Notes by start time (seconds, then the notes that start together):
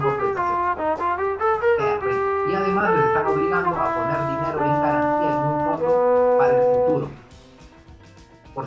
0.00 G#4
0.18 G4
0.36 F4
0.78 D#4
0.99 F4
1.18 G4
1.39 A4
1.61 A#4
1.79 G#4
2.01 G4
2.85 A4
3.24 G4
3.63 F4
3.75 E4
4.58 D4
5.79 B3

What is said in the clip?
compensación. Qué rico. Y además les están obligando a poner dinero en garantía en un fondo para el futuro. Por